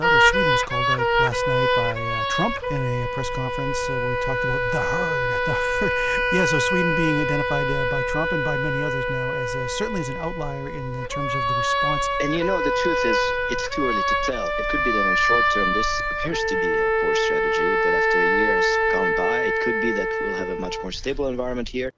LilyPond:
\new Staff \with { instrumentName = "oboe" } { \time 4/4 \tempo 4 = 92 ais'8 b'8 cis''8 ais'8 b'4 cis''4 | b'1~ | b'1~ | b'1~ |
b'4 cis''2 b'4~ | b'4 cis''4 d''2~ | d''4 a'2.~ | a'1 | }